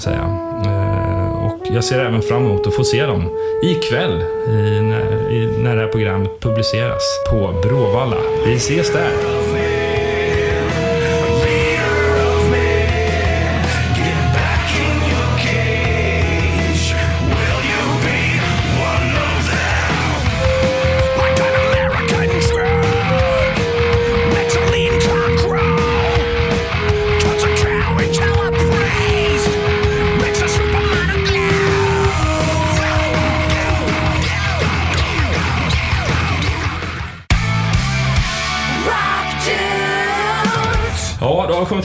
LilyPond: \new Staff \with { instrumentName = "horn" } { \time 4/4 \tempo 4 = 56 e'4. fis'8 gis'4 a'4~ | a'2 cis''4 b'8 a'8 | gis'2 ais'4 gis'4 | ais'1~ |
ais'2. c''4~ | c''8 ais'4 c''8 ais'2~ | ais'4 gis'4 ais'4 gis'4~ | gis'4 g'4 dis'2 | }